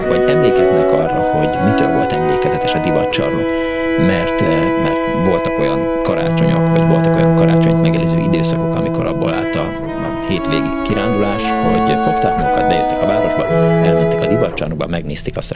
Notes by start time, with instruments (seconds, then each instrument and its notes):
0.00 horn B3, double bass B3, viola F#4, flute D#5
0.53 horn C#4, flute E5
1.03 horn D#4, viola B4, flute F#5
1.54 double bass C#4, horn E4
2.07 double bass D#4, horn F#4
2.58 double bass B3, horn D#4
3.10 double bass E4, horn E4, flute G#5
6.20 double bass E3
9.31 double bass E4
9.85 double bass D#4
10.33 double bass C#4, viola C#5
10.90 double bass B3
11.36 double bass A3, flute F#5
12.40 double bass B3, horn D#4, viola B4
12.96 flute E5
13.45 double bass E3, horn G#4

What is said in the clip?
vagy emlékeznek arra, hogy mitől volt emlékezetes a divatcsarnok, mert, mert voltak olyan karácsonyok, vagy voltak olyan karácsonyt megelőző időszakok, amikor abból állt a, a hétvégi kirándulás, hogy fogták magukat, bejöttek a városba, elmentek a divatcsarnokba, megnézték azt a